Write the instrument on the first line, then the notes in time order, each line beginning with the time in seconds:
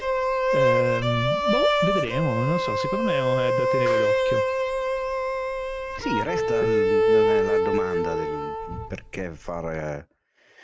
violin
0.00 C5
1.02 D5
2.08 C5
6.00 A#4
6.27 A4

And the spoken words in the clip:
Ehm, boh, vedremo, non so, secondo me è da tenere d'occhio. Sì, resta l- la domanda del perché fare